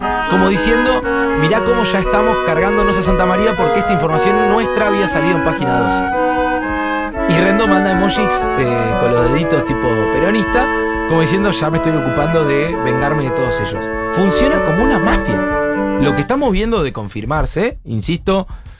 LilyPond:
<<
  \new Staff \with { instrumentName = "flute" } { \time 4/4 \tempo 4 = 118 gis'8 ais'8 b'4 cis''2 | dis''4 cis''4 dis''4 f''4 | fis''4 gis''2 fis''4~ | fis''4 gis''4 e''4 fis''4~ |
fis''4 e''8 d''8. cis''16 d''8 cis''4~ | cis''2. e''4~ | e''8 d''8 cis''4 b'4 cis''4 | d''4 cis''4 d''4 b'4 | }
  \new Staff \with { instrumentName = "oboe" } { \time 4/4 dis'4 gis'4 fis'8 gis'8 ais'4 | b'4 cis''4 b'2 | cis''4 dis''4 cis''8 b'8 ais'4 | b'4 c''4 a'2 |
d''8 cis''8 b'4 a'8 gis'8 a'4~ | a'2. b'4~ | b'4 a'4 gis'4 a'4~ | a'2.~ a'8 g'8 | }
  \new Staff \with { instrumentName = "clarinet" } { \time 4/4 b8 cis'8 dis'4 cis'4 fis'4~ | fis'2. gis'4 | fis'4. e'16 dis'16 e'4 cis'4 | dis'2 e'4 d'8 e'8 |
fis'4 b4 e'2~ | e'1~ | e'1 | fis'4 e'4 d'2 | }
  \new Staff \with { instrumentName = "bassoon" } { \time 4/4 gis2 ais4 fis4 | b4 ais4 b4 ais8 gis8 | ais4 b4 cis'4 fis4 | b4 gis4 cis'4 d'8 cis'8 |
b8 a8 gis8 fis8 e4 a4~ | a2. gis4~ | gis4 a4 e4 a4 | d8 fis8 a8 g8 fis8 d8 g4 | }
>>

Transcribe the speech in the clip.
como diciendo, mirá cómo ya estamos cargándonos a Santa María porque esta información nuestra había salido en página 12. Y Rendo manda emojis eh, con los deditos tipo peronista, como diciendo ya me estoy ocupando de vengarme de todos ellos. Funciona como una mafia. Lo que estamos viendo de confirmarse, insisto,